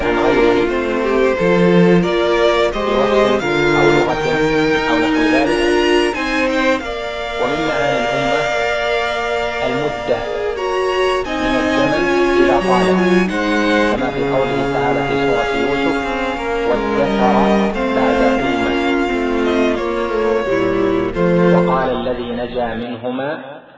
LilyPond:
<<
  \new Staff \with { instrumentName = "violin" } { \time 4/4 \tempo 4 = 88 ais'4 c''2 d''4 | dis''4 f''4 g''4. gis''8 | ais''4 gis''8 g''8 f''2~ | f''2.~ f''8 ais''8~ |
ais''8 gis''2 ais''8 gis''8 fis''8~ | fis''8 f''2.~ f''8~ | f''4 dis''4 f''2~ | f''8 dis''8 cis''2 c''4 | }
  \new Staff \with { instrumentName = "violin" } { \time 4/4 f'4. g'8 a'4 ais'4 | c''4 ais'2.~ | ais'4 c''4 d''2~ | d''2.~ d''8 cis''8~ |
cis''8 dis''4 cis''2 c''8~ | c''8 gis'2.~ gis'8 | ais'2 c''4 f'4~ | f'2 e'4 f'4 | }
  \new Staff \with { instrumentName = "viola" } { \time 4/4 d'4 c'4 f'2 | g'4 f'4 dis'2 | f'4 dis'4 ais'2~ | ais'2. gis'8 fis'8~ |
fis'8 dis'4 f'4 fis'8 f'8 dis'8~ | dis'8 cis'2.~ cis'8~ | cis'2 c'4 cis'4 | c'4 ais8 a8 g4 a4 | }
  \new Staff \with { instrumentName = "cello" } { \time 4/4 ais4 a4 f4 ais4 | gis4 d4 dis4 dis'4 | d'4 c'4 ais2~ | ais1~ |
ais8 c'4 cis'4 fis4 gis8~ | gis8 cis2 cis'4 c'8 | ais8 gis8 g4 a4 ais4 | a4 ais4 ais,4 f4 | }
>>